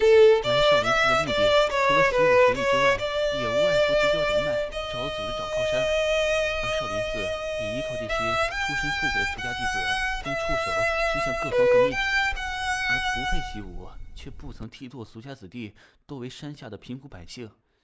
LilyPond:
\new Staff \with { instrumentName = "violin" } { \time 4/4 \tempo 4 = 141 a'4 d''4 e''4 d''4 | cis''4 b'4 cis''4 d''4~ | d''2. dis''4~ | dis''1~ |
dis''2. e''4 | g''2 fis''2 | e''2. b'4 | g''4 fis''2. | }